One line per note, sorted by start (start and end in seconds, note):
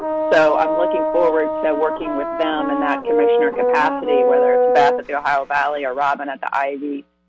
0.00 2.00 D#4
2.03 2.53 E4
2.54 3.01 C#4
3.01 3.51 A#3
3.54 3.78 B3
3.78 4.02 C#4
4.02 5.02 B3